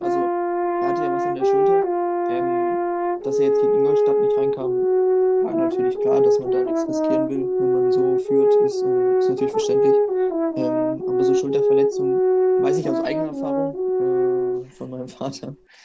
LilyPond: \new Staff \with { instrumentName = "horn" } { \time 4/4 \tempo 4 = 131 f'2. g'4 | f'2. gis'4~ | gis'2 fis'2 | e'8 fis'8 gis'4 fis'8 e'8 dis'4 |
fis'2 gis'4 fis'4~ | fis'8 gis'16 a'16 gis'4 fis'8 e'8 dis'4 | fis'4 gis'4 fis'2 | e'8 dis'8 cis'4 fis'2 | }